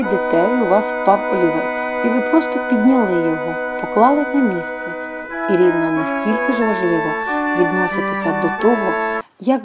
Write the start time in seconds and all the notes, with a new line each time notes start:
0.00 B3 D#4 B4 F#5
5.28 E4 G#5
5.59 D#4
5.95 C#4 C#5
6.26 B3
6.60 A3 A5
7.25 D4 F#4 D5
7.90 G3 G4 B5
8.22 F#4 A5
8.56 A3 E4 C#5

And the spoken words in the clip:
йдете і у вас впав олівець, і ви просто підняли його, поклали на місце. І рівно настільки ж важливо відноситися до того, як